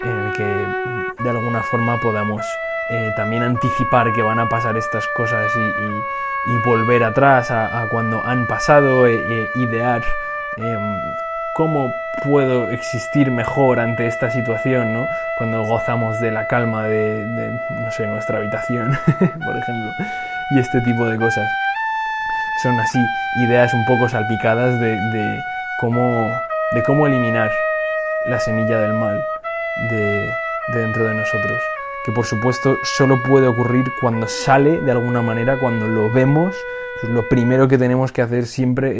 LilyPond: \new Staff \with { instrumentName = "trumpet" } { \time 4/4 \tempo 4 = 51 fis'4 cis''4 e''4 cis''4 | d''4 cis''4 d''2~ | d''4 e''2.~ | e''1~ |
e''8 fis''4. g''8 a''4 g''8~ | g''8 fis''4. e''8 dis''4.~ | dis''4 e''4 dis''4 cis''4~ | cis''4 b'2. | }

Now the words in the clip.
en el que de alguna forma podamos eh, también anticipar que van a pasar estas cosas y, volver atrás a, cuando han pasado, e, e idear em, cómo puedo existir mejor ante esta situación, ¿no? Cuando gozamos de la calma de, no sé, nuestra habitación, por ejemplo, y este tipo de cosas. Son así ideas un poco salpicadas de, cómo, de cómo eliminar la semilla del mal de, de dentro de nosotros. Que por supuesto solo puede ocurrir cuando sale de alguna manera, cuando lo vemos, lo primero que tenemos que hacer siempre